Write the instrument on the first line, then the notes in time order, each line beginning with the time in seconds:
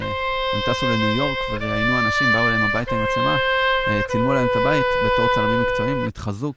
oboe
0.00 C5
1.60 D5
2.86 C5
4.08 B4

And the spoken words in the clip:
הם טסו לניו יורק וראיינו אנשים, באו אליהם הביתה עם מצלמה, אה, צילמו להם את הבית בתור צלמים מקצועיים, התחזו